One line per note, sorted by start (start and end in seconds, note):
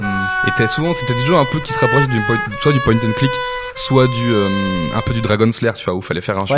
0.01 0.83 F#4
0.83 1.66 B4
1.67 2.07 A4
2.07 2.49 G#4
2.50 2.90 C#5
2.90 3.73 B4
3.74 5.30 C5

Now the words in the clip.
Hmm. Et t'es souvent, c'était des jeux un peu qui se rapprochaient du point- soit du point and click, soit du euh, un peu du Dragon Slayer, tu vois, où fallait faire un choix